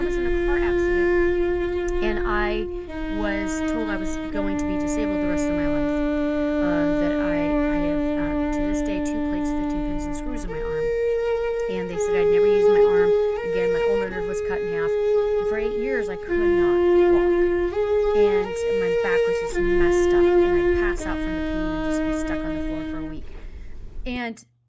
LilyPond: \new Staff \with { instrumentName = "viola" } { \time 4/4 \tempo 4 = 83 f'1 | dis'2 d'2~ | d'1~ | d'2~ d'8 ais'4.~ |
ais'8 gis'2 ais'4 gis'8~ | gis'2~ gis'8 f'4.~ | f'8 gis'4 ais'4. f'4~ | f'4 dis'2. | }